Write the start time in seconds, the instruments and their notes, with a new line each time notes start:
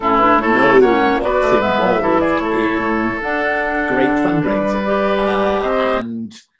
0.00 bassoon A2, clarinet C#4, oboe E4, flute A4
0.17 clarinet D4, flute B4
0.40 bassoon A3, clarinet E4, oboe A4, flute C#5
0.80 bassoon A#3, clarinet C#4, oboe C#5, flute F#5
1.22 bassoon B3, clarinet F#4, oboe B4, flute D5
1.41 bassoon A3
1.59 bassoon G#3, clarinet B3, flute E5
1.80 bassoon F#3
2.00 bassoon E3, clarinet E4, oboe A4
2.20 oboe G#4, flute D5
2.39 bassoon A3, oboe A4, flute C#5
3.21 clarinet D4, bassoon D4, flute F#5
4.01 bassoon D3
4.42 bassoon G3, oboe B4, flute D5
4.86 clarinet G4
5.61 bassoon C4, oboe C5, flute D#5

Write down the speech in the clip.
know what's involved in great fundraising. Uh, and